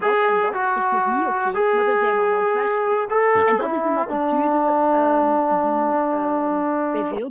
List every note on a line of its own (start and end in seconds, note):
0.01 0.52 G#4
0.53 1.54 F#4
1.54 3.08 G#4
3.10 3.61 A4
3.61 4.08 E4
4.08 7.16 D4